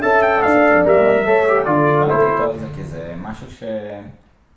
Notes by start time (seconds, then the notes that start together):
0.00 C#4 A4 E5 A5
0.22 G5
0.42 D4 D5 F5
0.85 G3 A#4 E5
1.26 A3 A4 C#5
1.47 G4
1.64 D3 F4 A4 D5
2.09 A3 E4 C5